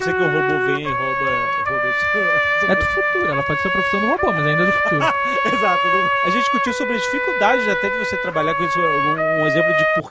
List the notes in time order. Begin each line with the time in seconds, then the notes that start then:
0.00 F#4
0.84 C#5
1.65 D5
3.32 C#5
4.17 D5
5.00 C#5
6.66 B4
8.33 C#5
9.17 D#5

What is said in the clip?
ser que um robô venha e rouba, rouba isso. É do futuro. Ela pode ser a profissão do robô, mas ainda é do futuro. Exato. do- A gente discutiu sobre as dificuldades até de você trabalhar com isso. Um, um exemplo de por